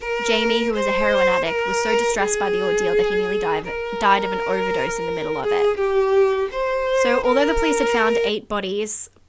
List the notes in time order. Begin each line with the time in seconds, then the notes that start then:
0.00 A#4
0.74 C5
1.44 A#4
2.18 G#4
3.64 A#4
5.42 G#4
5.77 G4
6.51 C5
7.23 A#4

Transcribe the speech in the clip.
Jamie, who was a heroin addict, was so distressed by the ordeal that he nearly died, died of an overdose in the middle of it. So, although the police had found eight bodies,